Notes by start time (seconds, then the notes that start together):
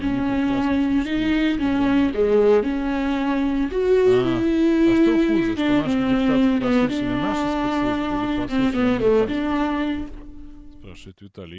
0.00 C#4
1.05 D#4
1.58 C#4
2.13 G#3
2.63 C#4
3.71 F#4
4.24 E4
5.57 D4
5.84 C4
6.61 B3
6.89 D4
8.48 C4
8.73 B3
9.00 A3
9.27 D4